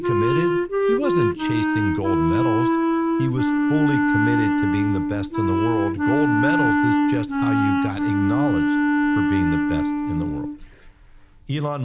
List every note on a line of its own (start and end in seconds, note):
0.00 0.66 F4
0.69 1.00 G4
1.00 1.33 F4
1.35 2.00 D#4
2.00 3.32 E4
3.32 5.30 D4
5.30 5.95 E4
5.95 7.26 D4
7.26 7.92 C#4
7.93 10.57 D4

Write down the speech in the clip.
committed? He wasn't chasing gold medals. He was fully committed to being the best in the world. Gold medals is just how you got acknowledged for being the best in the world. Elon